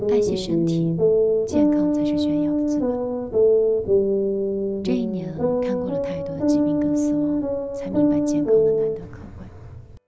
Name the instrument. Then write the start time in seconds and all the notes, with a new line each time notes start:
tuba
0.00 G#3
0.26 F#3
0.47 E3
0.98 A3
1.52 D4
2.80 B3
3.32 A3
3.86 G3
4.84 F#3
5.38 B3
5.88 C#4
6.39 D4
7.41 C#4
7.93 D4
8.45 A3